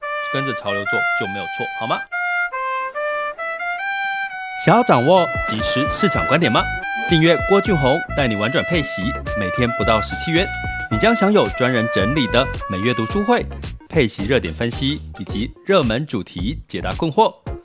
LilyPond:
\new Staff \with { instrumentName = "trumpet" } { \time 4/4 \tempo 4 = 143 d''4. dis''8 f''4 g''4~ | g''4 f''4 c''4 d''4 | e''8 f''8 g''4~ g''16 fis''4.~ fis''16~ | fis''16 e''4 d''4 e''4 fis''8.~ |
fis''16 g''4 e''4 fis''4 e''8.~ | e''2 d''4 e''4 | fis''2 e''4 fis''8 e''8 | d''4 b'4 cis''2 | }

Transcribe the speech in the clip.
跟着潮流做就没有错，好吗？想要掌握即时市场观点吗？订阅郭俊宏带你玩转配息，每天不到十七元，你将享有专人整理的每月读书会、配息热点分析以及热门主题解答困惑。